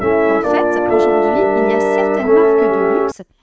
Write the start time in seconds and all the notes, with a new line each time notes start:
0.00 A3 C#4 E4 E5
0.43 A#3 D4 F4 D5
0.88 A3 E5
1.34 G3 A#4
2.25 A3 C#4 A4
2.67 G4